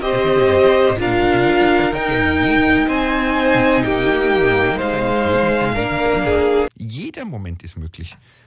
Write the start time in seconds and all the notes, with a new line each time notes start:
0.00 C4 G4 C5 D#5
0.97 D4 F4 A#4 F5
1.92 D#4 G5
2.87 C4 C5 G#5
3.83 A#3 G4 G5
4.75 C5 F5
4.82 G#3
5.74 A#3 D4 A#4
6.24 G#4